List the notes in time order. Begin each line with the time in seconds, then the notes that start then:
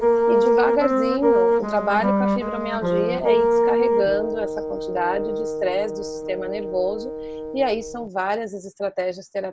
0.00 A#3
0.79 C4
1.21 A#3
1.61 G#3
2.00 G3
2.39 G#3
2.81 F3
3.23 A#3
4.04 D#3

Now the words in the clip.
E devagarzinho, o trabalho com a fibromialgia é ir descarregando essa quantidade de estresse do sistema nervoso e aí são várias as estratégias,